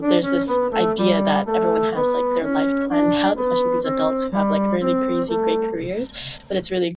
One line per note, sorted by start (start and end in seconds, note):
0.00 0.21 D4
0.21 0.45 C#4
0.46 0.70 B3
0.71 0.95 A3
0.97 1.45 G3
1.45 1.93 A3
1.93 2.41 B3
2.41 2.89 C#4
2.89 3.35 D4
3.35 3.82 B3
3.82 4.30 C4
4.32 4.79 G3
4.79 5.27 C4
5.27 5.75 A3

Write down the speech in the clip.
there's this idea that everyone has like their life planned out, especially these adults who have like really crazy, great careers. But it's really